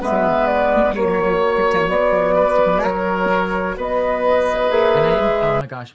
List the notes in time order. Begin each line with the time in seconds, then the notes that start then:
0.00 G#3 B3 B4 E5
0.46 D5
0.94 A#3 F#4 C#5
1.88 B3 D5
2.35 B4
2.81 F#3 A#4 C#5
3.76 B3 B4 D#5
4.68 A#3 G#4 E5
5.18 G#3